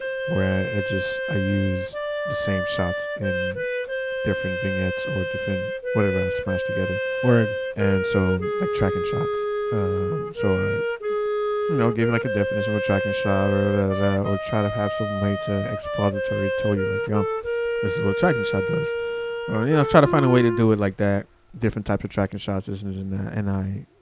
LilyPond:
\new Staff \with { instrumentName = "clarinet" } { \time 4/4 \tempo 4 = 93 c''2. d''4~ | d''4 c''8 b'8 c''2~ | c''4 b'4 c''2 | ais'4 gis'2. |
ais'4 gis'4. ais'8 c''4~ | c''4. d''8 dis''2~ | dis''8 d''8 c''4 ais'8 a'8 ais'4~ | ais'2~ ais'8 a'8 f'4 | }